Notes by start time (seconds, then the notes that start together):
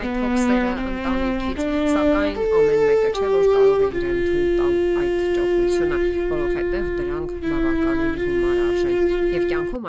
0.02 B3
0.76 C4
1.56 D4
2.36 A4
3.13 G4
3.92 F4
7.42 E4
8.17 F4